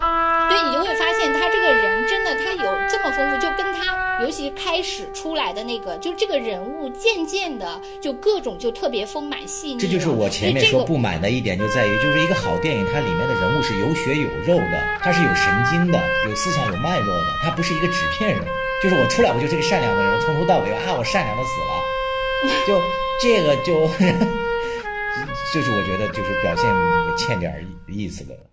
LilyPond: \new Staff \with { instrumentName = "oboe" } { \time 4/4 \tempo 4 = 70 e'4 a'2 g'4~ | g'8 fis'8 g'2.~ | g'1~ | g'4. c''4 ais'4.~ |
ais'4 gis'8 g'4 c''8 cis''8 dis''8~ | dis''8 cis''4 c''4 ais'4.~ | ais'8 c''2.~ c''8 | ais'4 gis'8 cis''4 c''8 ais'4 | }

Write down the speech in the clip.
所以你就会发现，他这个人真的，他有这么丰富，就跟他尤其开始出来的那个，就这个人物渐渐的就各种就特别丰满细腻。这就是我前面说不满的一点，就在于就是一个好电影，它里面的人物是有血有肉的，他是有神经的，有思想有脉络的，他不是一个纸片人。就是我出来我就是个善良的人，我从头到尾啊我善良的死了，就这个就就是我觉得就是表现那个欠点意思的。